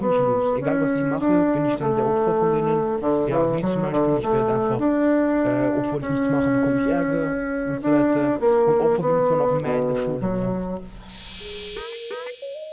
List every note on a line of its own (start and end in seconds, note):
0.00 0.60 B3
0.60 1.19 C#4
1.19 1.79 D4
1.80 3.00 A3
3.00 3.29 D3
3.29 3.59 E3
3.61 3.90 F#3
3.90 4.20 D3
4.22 4.78 A3
4.78 5.98 D4
6.01 7.81 C#4
7.81 8.40 D4
8.40 9.00 A#3
9.00 9.60 B3
9.62 10.21 B2
10.21 10.81 F#3